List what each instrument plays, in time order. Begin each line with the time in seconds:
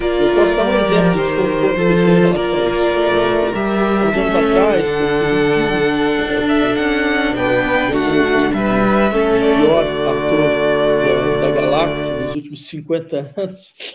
0.00 cello A#3, viola F4, violin A#4 D5
0.29 cello A3
0.57 cello G3, viola G4
0.89 cello F3
1.16 cello D#3, violin C5
1.76 cello F3, viola F4, violin A4
2.35 cello A#3, violin A#4 D5
2.94 cello A3
3.53 cello G3, viola G4, violin E5
4.12 cello A3, viola C#4, violin A4
4.69 cello D3, viola D4, violin F#5
6.17 cello D4
6.48 violin E5
6.75 cello C#4, violin F#5
7.34 cello B3, violin B4 G5
7.92 cello A3, violin F#4 F#5
8.53 cello G3, violin B4 E5
9.11 cello A3, viola C#4, violin A4
9.41 violin D5
9.67 cello D3, viola A3, violin F#4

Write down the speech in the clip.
Eu posso dar um exemplo do desconforto que eu tenho em relação a isso. Por exemplo, há uns anos atrás, eu fiz um filme, né? eu, fui, eu, ganhei o prêmio de, de pior ator da, da galáxia dos últimos 50 anos,